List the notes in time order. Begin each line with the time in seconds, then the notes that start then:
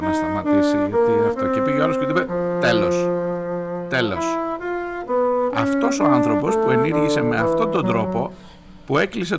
0.00 D#4
0.43 D4
0.92 A#3
1.34 C4
2.28 F3
4.13 E4
4.59 F4
5.06 B3
5.51 C#4
5.97 D4
6.45 A3
6.88 D3
7.36 E3
7.81 F#3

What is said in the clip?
να σταματήσει γιατί αυτό και πήγε ο άλλος και του είπε τέλος, τέλος. Αυτός ο άνθρωπος που ενήργησε με αυτόν τον τρόπο που έκλεισε